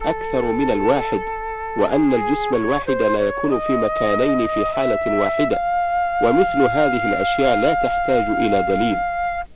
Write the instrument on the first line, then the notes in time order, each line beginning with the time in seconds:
flute
0.00 A4
1.89 G#4
2.52 C#5
2.86 C5
3.18 C#5
3.49 D#5
4.71 E5
5.49 F5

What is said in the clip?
أكثر من الواحد وأن الجسم الواحد لا يكون في مكانين في حالة واحدة ومثل هذه الأشياء لا تحتاج إلى دليل.